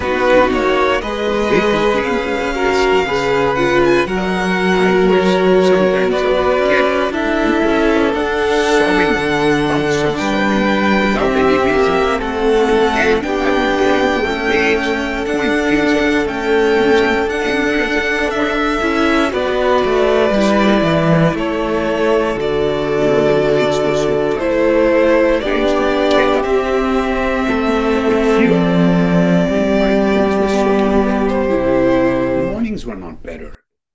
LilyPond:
<<
  \new Staff \with { instrumentName = "violin" } { \time 4/4 \tempo 4 = 59 b'8 cis''8 dis''4 f''4. fis''16 gis''16 | fis''4 cis''4 d''4 e''4 | fis''2 g''4 e''4 | fis''4 g''2 fis''4 |
g''4 fis''4 e''4 d''4~ | d''4 cis''4 d''2 | c''4 d''4 e''2 | d''2~ d''8. c''4~ c''16 | }
  \new Staff \with { instrumentName = "violin" } { \time 4/4 fis'4 b'4. ais'8 b'4 | ais'2 b'4 a'4~ | a'2 b'4 g'4 | a'4 g'4 a'2~ |
a'2. b'4~ | b'4 a'2.~ | a'4 g'2 a'4~ | a'4 g'2. | }
  \new Staff \with { instrumentName = "viola" } { \time 4/4 dis'4 gis'4. fis'8 gis'8 f'8 | fis'2. e'4 | d'2. c'4~ | c'4 d'4 a4 d'4 |
a4 d'4. e'8 fis'4 | e'2 fis'2 | e'4 d'4 c'2~ | c'2 b4 e'4 | }
  \new Staff \with { instrumentName = "cello" } { \time 4/4 b8 ais8 gis4 cis'4 cis4 | fis2 b8 cis'8 d'8 cis'8 | d'4 d4 g4 c'8 ais8 | a4 b4 cis'4 d'4 |
cis'4 d'4. cis'8 b8 a8 | g8 e8 a4 d2 | a4 b4 c'4 a4 | f4 g2 c4 | }
>>